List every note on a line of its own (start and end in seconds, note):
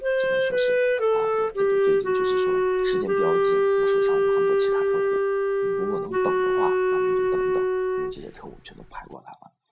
0.00 0.51 C5
0.51 0.99 B4
0.99 1.50 A4
1.54 2.02 G4
2.02 3.04 F#4
3.05 6.10 G4
6.10 8.14 F#4